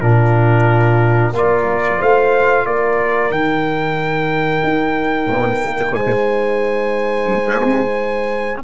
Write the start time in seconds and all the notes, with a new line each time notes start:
0.00 A#2 D4 F4 A#4
1.32 A#3 F4 A#4 D5
1.98 A3 C5 F5
2.66 A#3 A#4 D5
3.30 D#3 D#4 G5
4.63 D#4
5.30 B3
5.64 A#3
5.93 G#3 C5 G#5